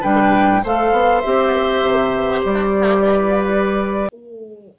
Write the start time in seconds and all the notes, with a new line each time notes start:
0.00 G3 D4 B4 G5
0.63 A3 A4 C5 F5
0.91 B3
1.20 C4 G4 E5
1.82 C3
2.44 G3 D5
3.03 B4